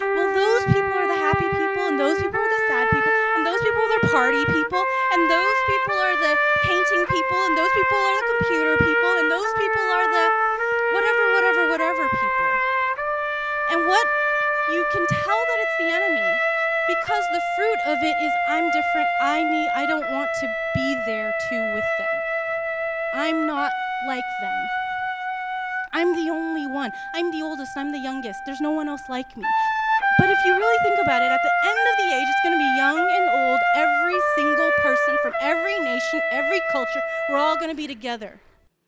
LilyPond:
\new Staff \with { instrumentName = "trumpet" } { \time 4/4 \tempo 4 = 51 g'2 a'4 ais'4 | c''4 d''4 c''4 ais'4 | a'4 ais'4 c''4 d''4~ | d''4 e''4. f''4.~ |
f''4 e''2. | fis''2 g''2~ | g''4 a''8 g''8 f''4 g''4 | f''4 d''4 e''2 | }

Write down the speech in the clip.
Well, those people are the happy people, and those people are the sad people, and those people are the party people, and those people are the painting people, and those people are the computer people, and those people are the whatever, whatever, whatever people. And what you can tell that it's the enemy because the fruit of it is I'm different, I need I don't want to be there too with them. I'm not like them. I'm the only one. I'm the oldest. I'm the youngest. There's no one else like me. But if you really think about it, at the end of the age, it's going to be young and old, every single person from every nation, every culture, we're all going to be together.